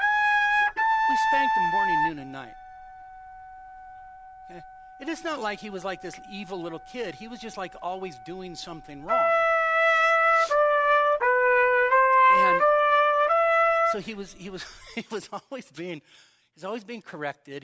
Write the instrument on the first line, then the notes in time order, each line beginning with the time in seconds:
trumpet
0.00 G#5
0.76 A5
2.12 F#5
9.08 E5
10.49 D5
11.21 B4
11.90 C5
12.59 D5
13.28 E5